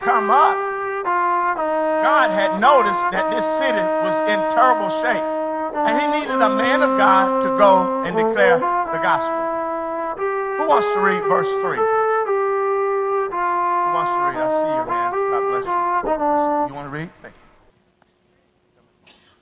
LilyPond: \new Staff \with { instrumentName = "trombone" } { \time 4/4 \tempo 4 = 115 g'2 f'4 dis'4~ | dis'4 f'4 dis'2~ | dis'2. d'4 | c'2.~ c'8 a8 |
b8 f'8 e'2~ e'8 g'8~ | g'8 gis'4 g'4 a'4 g'8~ | g'4. f'2 dis'8~ | dis'8 f'8 g'4 f'8. dis'16 d'4 | }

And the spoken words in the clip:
come up. God had noticed that this city was in terrible shape. And he needed a man of God to go and declare the gospel. Who wants to read verse 3? Who wants to read? I see your hands. God bless you. I see, you want to read? Thank you.